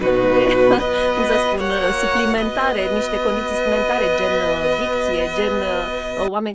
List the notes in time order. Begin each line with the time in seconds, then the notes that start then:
0.00 B2 D#4 F#4 B4
0.78 B3 F#4 B4 D#5
1.57 A#3 C#5 F#5
2.37 B3 B4 D#5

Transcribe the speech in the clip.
felul de, cum să spun, uh, suplimentare, niște condiții suplimentare, gen uh, dicție, gen uh, oameni